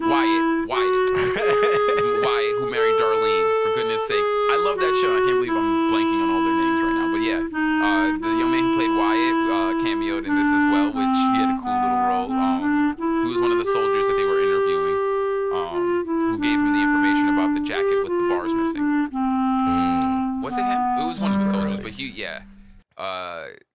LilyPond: \new Staff \with { instrumentName = "clarinet" } { \time 4/4 \tempo 4 = 88 e'4 fis'4 gis'2 | a'2 gis'4 fis'4 | e'2. dis'4 | e'2. d'4 |
c'4 b4 c'8 d'8 e'8 f'8 | g'2. f'8 e'8 | d'2 g'8 f'8 e'8 d'8 | c'2 b4 g4 | }